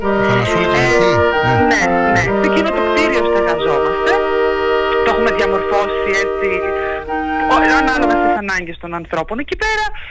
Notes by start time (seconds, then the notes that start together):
0.00 G3 G4 A#4 D#5
0.43 A3 F4 C5
0.87 A#3 A#4 D5
1.31 D#3 D#4 G5
1.56 D4
1.78 F3 C4 A4 F5
2.21 G3 G4 A#4 D#5
2.65 A3 F4 C5
3.12 A#3 A#4 D5
3.56 D#3 G4 D#5
6.60 G4
7.06 D#4 A#4 G5
7.51 D#4
7.92 D4 F4 F5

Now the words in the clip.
Του Θανασούλη κλινική. Ε, ναι. ναι, ναι. Σε εκείνο το κτίριο στεγαζόμαστε. Το έχουμε διαμορφώσει έτσι ο- ανάλογα στις ανάγκες των ανθρώπων εκεί πέρα